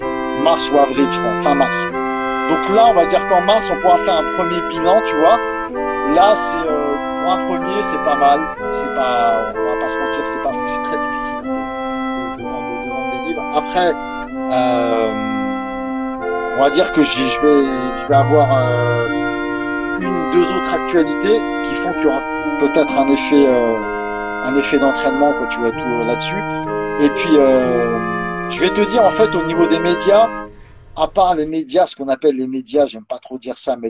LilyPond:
<<
  \new Staff \with { instrumentName = "oboe" } { \time 4/4 \tempo 4 = 63 c''4. d''8 e''4 d''4 | e''4 c''4 d''4 e''4 | d''4 e''4 c''4 d''4 | e''4 g''4. f''8 e''4~ |
e''4 f''4 d''8 dis''8 f''4~ | f''4 dis''4 f''4 g''4~ | g''4 f''2 g''4 | c''4 d''4 dis''4 c''4 | }
  \new Staff \with { instrumentName = "trumpet" } { \time 4/4 g'4 a'8 b'8 c''4 b'4~ | b'4 a'4 g'8 f'8 e'4 | a'4 b'4 a'4 g'4~ | g'1~ |
g'4 f'2 ais'4~ | ais'4 c''4 ais'2 | c''2 ais'2 | gis'2 ais'4. gis'8 | }
  \new Staff \with { instrumentName = "saxophone" } { \time 4/4 e'4 f'4 g'2 | e'2 d'4 c'4~ | c'4 b4 e'4 d'4 | c'4 d'8 c'8 d'4 c'4~ |
c'2 ais8 c'8 d'8 dis'8 | f'4 g'4 f'4 dis'4~ | dis'2 d'4 dis'4~ | dis'4 f'4 dis'2 | }
  \new Staff \with { instrumentName = "tuba" } { \time 4/4 c'4 f4 c'4 g4 | gis4 a4 b4 c'4 | fis4 gis4 a4 b4 | c'4 b2 c'4~ |
c'4 a4 ais4 ais,4 | d'4 c'4 d'4 dis'8 d'8 | c'8 ais8 gis4 ais4 dis4 | gis8 g8 f4 g8 dis8 gis4 | }
>>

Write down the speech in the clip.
Mars ou avril, je crois, fin mars. Donc là, on va dire qu'en mars, on pourra faire un premier bilan, tu vois. Là, c'est euh, pour un premier, c'est pas mal. C'est pas, on va pas se mentir, c'est pas fou, c'est très difficile hein, de, de, vendre, de vendre des livres. Après, euh, on va dire que je, vais, je vais avoir euh, une ou deux autres actualités qui font qu'il y aura peut-être un effet, euh, un effet d'entraînement, quoi, tu vois, tout là-dessus. Et puis, je vais te dire, en fait, au niveau des médias, à part les médias, ce qu'on appelle les médias, j'aime pas trop dire ça, mais